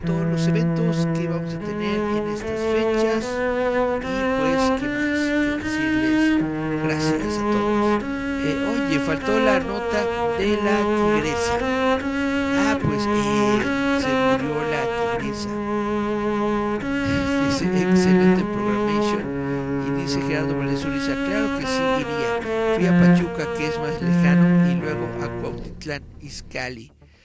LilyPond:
\new Staff \with { instrumentName = "cello" } { \time 4/4 \tempo 4 = 75 e2 gis4 a4 | b4 c'4 d'4 dis'4 | dis4 gis4 cis'4. c'8 | ais4 gis4 ais8 c'8 cis'4 |
gis4 cis'8 c'8 ais4 gis4~ | gis4 cis'4 fis4 gis4 | cis2 cis'4 c'8 ais8 | a8 f8 ais4 f4 ais,4 | }